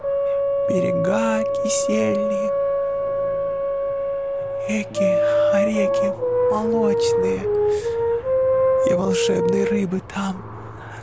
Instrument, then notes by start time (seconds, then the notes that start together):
horn
0.00 C#5
4.94 D5
5.73 C#5
6.18 B4
6.60 A#4
7.40 G#4
7.81 A#4
8.22 C5
9.03 A#4